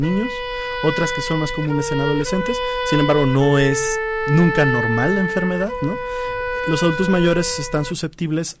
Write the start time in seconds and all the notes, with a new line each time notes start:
0.02 B4
1.68 A#4
2.24 B4
3.40 A4
5.68 B4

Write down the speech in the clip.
niños, otras que son más comunes en adolescentes, sin embargo no es nunca normal la enfermedad, ¿no? Los adultos mayores están susceptibles